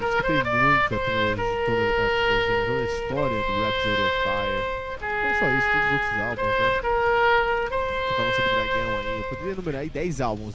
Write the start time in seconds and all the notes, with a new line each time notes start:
0.00 A#4
0.23 C5
0.44 D5
0.90 C5
1.37 A#4
3.15 C5
5.01 G#4
6.37 C5
6.83 A#4
7.70 C5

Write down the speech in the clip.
escutei muito a trilogia, toda a trilogia, né, toda a história do Rhapsody of Fire. Não só isso, todos os outros álbuns, né? Que falam sobre dragão aí. Eu poderia enumerar aí 10 álbuns,